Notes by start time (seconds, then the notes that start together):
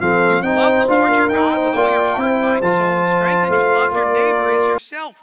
0.00 F3 C4 A4 F5
0.41 C4 D#4 C5 G5
0.87 D4 F4 F5
1.08 A#4
1.29 D#4 G5
1.53 C5
1.74 A#3 F4 D5
2.16 C4 E4 C5
2.61 F3 F4 A5
3.49 A3 F5
3.92 A#3 A#4 D5